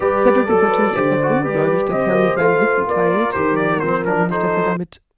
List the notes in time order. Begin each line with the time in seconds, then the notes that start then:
0.00 G3 G4 B4 D5
0.45 F#3 A4
0.67 B4
0.95 D3 G4 C5
1.22 F#4
1.42 G3 G4 B4
1.90 C4 C5 D#5
2.11 A#3
2.36 A3 F4 F5
2.86 A#3 A#4 D5
3.32 D#3 G4 C5
3.56 D5
3.79 F3 C4 C5
4.04 D4 A#4
4.30 D#4 A4 C5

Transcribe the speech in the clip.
Cedric ist natürlich etwas ungläubig, dass Harry sein Wissen teilt, weil ich glaube nicht, dass er damit